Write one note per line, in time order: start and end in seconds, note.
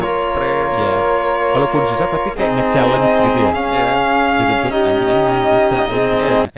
0.00 2.38 A#3
0.00 2.37 F4
0.00 2.36 A#4
0.00 2.35 C#5
2.36 3.53 C4
2.36 3.53 D#4
2.36 4.71 G#4
2.36 3.54 D#5
3.53 4.70 C#4
3.53 5.89 C#4
3.53 4.71 F5
4.70 6.45 D#4
4.70 5.89 G4
4.70 6.45 D#5
5.89 6.45 C4
5.89 6.45 G#4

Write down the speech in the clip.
bawa stres Iya. gitu. walaupun susah tapi kayak nge-challenge gitu ya Iya. Dituntut anjing aing aing bisa aing bisa Iya, gitu